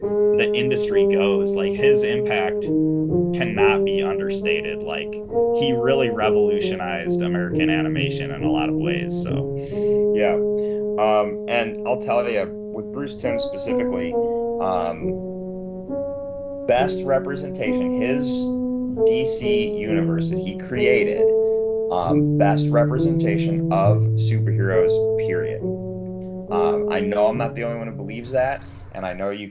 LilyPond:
\new Staff \with { instrumentName = "tuba" } { \time 4/4 \tempo 4 = 68 gis4 g4 gis4 dis8 f8 | g4 gis4 ais4 gis8 fis8 | f8 dis8 cis8 dis8 f8 cis8 gis4~ | gis2. cis'8 b8 |
ais4 fis4 cis'4 fis4 | b4. a8 gis8 e8 fis8 gis8 | a4 d4 e4 a,4 | a4 fis4 gis4 cis4 | }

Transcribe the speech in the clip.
the industry goes. Like his impact cannot be understated. Like he really revolutionized American animation in a lot of ways. So Yeah. Um, and I'll tell you, with Bruce Timm specifically, um, best representation, his DC universe that he created, um, best representation of superheroes, period. Um, I know I'm not the only one who believes that, and I know you